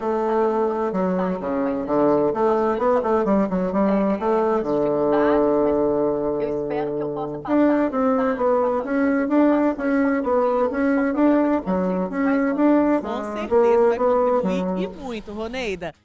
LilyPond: \new Staff \with { instrumentName = "bassoon" } { \time 4/4 \tempo 4 = 129 a2 fis4 cis4 | d4 a4 b8 a8 g8 fis8 | g4 a4 d2~ | d1 |
d'4 c'4 b4 cis'4 | d'4 cis'4 b4 cis'4 | d'4 fis4 cis'4 d'4 | gis4 ais4 b4 fis4 | }